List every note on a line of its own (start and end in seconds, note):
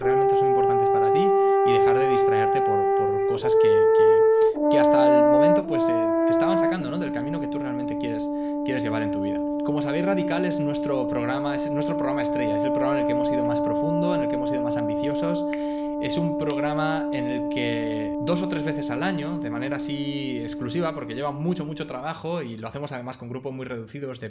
0.01 3.40 G4
3.41 4.54 A4
4.54 5.63 D4
5.63 6.76 E4
6.78 22.07 D4